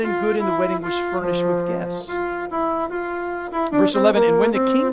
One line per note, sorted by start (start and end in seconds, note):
0.03 0.39 F4
0.39 0.80 E4
0.82 1.20 F4
1.20 2.02 F3
2.07 2.48 F4
2.50 2.89 E4
2.89 3.51 F4
3.51 3.71 E4
3.71 3.92 D4
3.92 4.13 C4
4.14 4.52 A#3
4.52 4.92 C4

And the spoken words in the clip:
and good, and the wedding was furnished with guests. Verse 11 And when the king